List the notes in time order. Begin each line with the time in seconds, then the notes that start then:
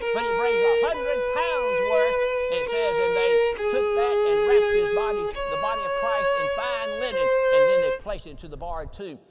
0.00 A#4
0.93 B4
2.66 A#4
3.57 G#4
5.34 C#5
7.10 C5